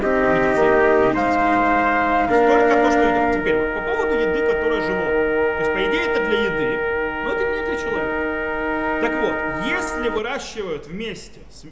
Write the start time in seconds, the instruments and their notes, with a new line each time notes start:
0.00 bassoon C4, cello D#4, trumpet G4, flute D#5
0.55 bassoon A#3
1.14 bassoon G#3, trumpet C5, flute F5
2.28 bassoon A#3, cello D4, trumpet A#4
3.38 bassoon D#3, cello D#4, flute G5
7.93 bassoon D#4